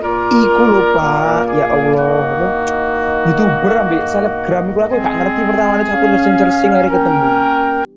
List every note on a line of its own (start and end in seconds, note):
0.00 0.99 A#3
0.00 0.98 F4
0.00 1.47 A#4
0.00 1.98 D5
0.98 1.95 A#2
0.98 4.91 A#3
1.47 1.96 G#4
1.95 4.91 D#3
1.95 4.90 F#4
1.95 5.91 D#5
4.90 5.91 G#3
4.90 5.91 C4
4.90 6.86 G#4
5.91 6.89 C#4
5.91 7.85 C#4
5.91 6.89 F5
6.88 7.85 A#3
6.88 7.85 A#4
6.88 7.85 G5